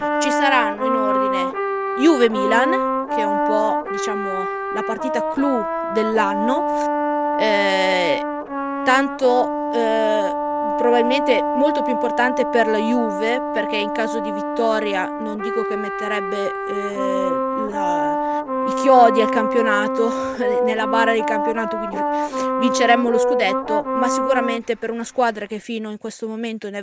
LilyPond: \new Staff \with { instrumentName = "trombone" } { \time 4/4 \tempo 4 = 78 d'4 c'4 g'4 c'4 | d'4 g'4. dis'8 e'4 | d'2. cis'4 | d'1~ |
d'1 | g'2 c'4 d'4 | c'2~ c'8 b8 c'8 d'8 | e'8 d'8 c'4 b8 c'16 d'16 c'4 | }